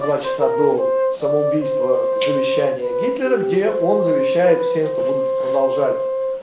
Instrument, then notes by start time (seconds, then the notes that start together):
horn
0.00 D5
0.22 C5
0.38 A#4
0.77 C5
1.20 D5
1.60 C5
2.81 B4
3.23 G4
3.64 C5
4.41 B4
4.82 C5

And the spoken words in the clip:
два часа до самоубийства завещания Гитлера, где он завещает всем, кто будет продолжать